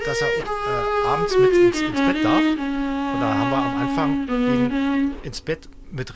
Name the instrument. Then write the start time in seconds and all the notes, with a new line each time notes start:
viola
0.00 A#4
0.46 G#4
1.31 F#4
1.51 F4
1.73 D#4
1.93 C#4
2.13 D#4
2.56 C#4
4.28 B3
4.69 C#4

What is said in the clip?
dass er auch äh, abends mit ins, ins Bett darf. Und da haben wir am Anfang ihn ins Bett mit